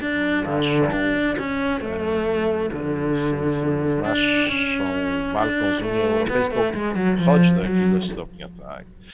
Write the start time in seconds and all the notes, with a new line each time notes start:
0.00 D4
0.45 D3
0.91 D4
1.38 C#4
1.80 A3
2.72 D3
4.04 D4
4.48 C#4
5.39 D4
5.81 A3
6.28 B3
6.50 A3
6.74 G#3
6.95 F#3
7.18 F3
7.64 F#3